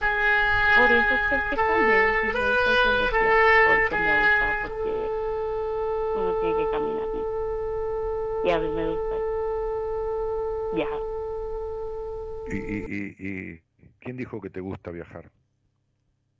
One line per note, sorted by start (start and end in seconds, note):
0.01 1.56 G#4
1.56 2.34 A4
2.34 3.12 B4
3.12 3.90 A4
3.91 4.68 G#4
4.68 12.86 A4